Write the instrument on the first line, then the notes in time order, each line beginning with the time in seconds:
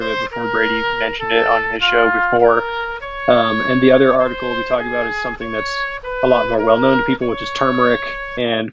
oboe
0.00 C5
0.31 A#4
1.19 A4
1.79 F4
2.41 A#4
3.01 C#5
4.19 C5
4.78 G#4
5.39 C#5
6.03 B4
6.58 A#4
7.20 C#5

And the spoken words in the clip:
of it before. Brady mentioned it on his show before. Um, and the other article be talking about is something that's a lot more well known to people, which is turmeric and